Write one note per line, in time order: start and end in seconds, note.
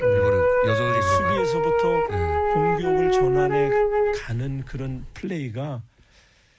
0.00 0.67 B4
0.67 1.37 C#5
1.37 2.07 A#4
2.08 2.79 G#4
2.79 3.49 F#4
3.49 4.19 G#4